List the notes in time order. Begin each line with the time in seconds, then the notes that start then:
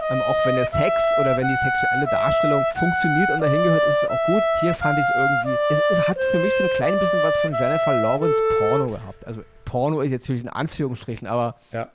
0.00 D#5
0.71 E5
1.40 F#5
2.05 E5
2.74 F#5
3.40 D5
4.07 E5
4.79 F5
5.44 D5
6.15 C5
6.81 D5
7.51 E5
8.18 A4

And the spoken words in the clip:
Ähm, auch wenn der Sex oder wenn die sexuelle Darstellung funktioniert und dahin gehört, ist es auch gut. Hier fand ich es irgendwie, es, es hat für mich so ein klein bisschen was von Jennifer Lawrence Porno gehabt. Also Porno ist jetzt natürlich in Anführungsstrichen, aber ja.